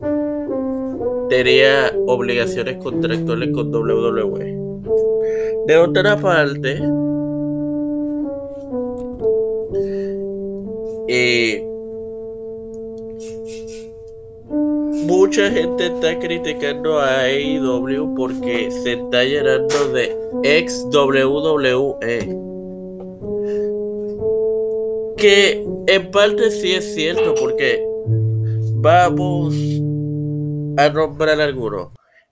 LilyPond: \new Staff \with { instrumentName = "tuba" } { \time 4/4 \tempo 4 = 62 d'8 c'8 b8 a8 g8 fis8 e8 d8 | g4 a4 d4 d'4~ | d'8 cis'8 b8 a8 g4 a4~ | a2. d'4 |
b2 c'4 b4 | a4 b4 cis'4 fis4 | gis4 a4 gis8 fis8 gis4 | a4 a,4 d2 | }